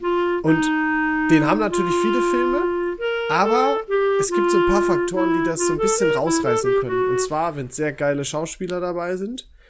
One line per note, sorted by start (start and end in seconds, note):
0.00 0.43 F4
0.43 1.68 D#4
1.68 2.97 F4
2.97 3.40 A#4
3.41 3.84 A4
3.87 4.28 G4
4.28 5.12 F4
5.12 5.55 E4
5.56 5.77 F4
5.77 5.98 A4
5.98 6.19 A#4
6.23 6.43 E4
6.43 6.62 A4
6.62 6.84 G4
6.85 7.27 F#4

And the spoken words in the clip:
Und den haben natürlich viele Filme, aber es gibt so ein paar Faktoren, die das so ein bisschen rausreißen können. Und zwar, wenn sehr geile Schauspieler dabei sind,